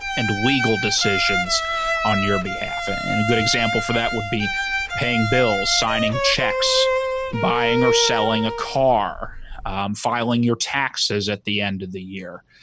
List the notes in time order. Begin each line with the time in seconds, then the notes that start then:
0.00 G5
1.00 F5
1.45 E5
2.45 F5
4.39 G5
4.89 F5
5.86 D#5
6.11 C#5
6.36 C5
7.32 A#4